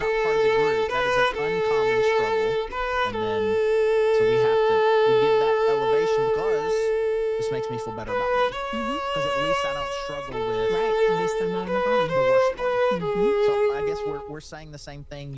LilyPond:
\new Staff \with { instrumentName = "violin" } { \time 4/4 \tempo 4 = 134 a'2 b'4 a'4~ | a'2 b'4 a'4~ | a'1~ | a'1~ |
a'2 b'4 cis''4~ | cis''2. a'4~ | a'2 b'4 c''4 | b'4 gis'2. | }